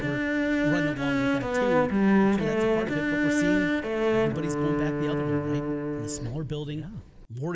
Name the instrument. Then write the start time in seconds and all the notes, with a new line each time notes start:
cello
0.00 D4
0.97 C#4
1.41 B3
1.90 G3
2.39 A3
2.88 D4
3.83 A3
4.31 D3